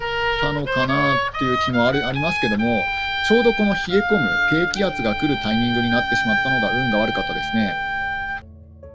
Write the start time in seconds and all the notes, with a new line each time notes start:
0.00 A#4
0.66 C5
0.88 C#5
1.33 D#5
1.72 F5
1.92 F#5
2.14 G#5
2.58 G5
3.89 F5
4.74 G5